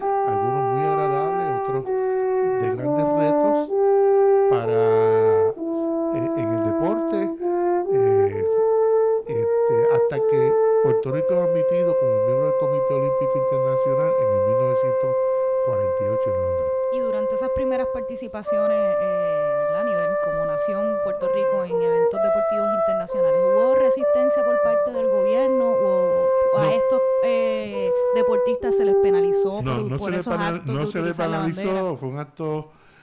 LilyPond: \new Staff \with { instrumentName = "horn" } { \time 4/4 \tempo 4 = 65 g'2 fis'4 d'4 | g'4 a'4 e'2 | f'8 g'8 a'4 ais'4 a'4 | c''1~ |
c''1 | d''2. c''8 ais'8 | e''4 c''4 d''4 c''4~ | c''2 b'4 g'4 | }